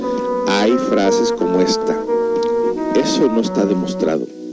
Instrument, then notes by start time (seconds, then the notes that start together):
bassoon
0.00 B3
0.67 C4
1.03 A#3
1.38 A3
2.06 A#3
2.74 D#4
3.42 F#3